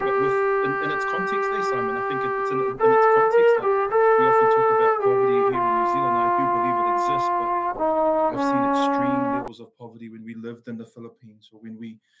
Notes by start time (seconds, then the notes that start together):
0.00 G4
2.79 A4
3.31 A#4
3.61 G4
3.90 A4
4.99 G4
5.53 F4
7.78 D#4
8.33 C#4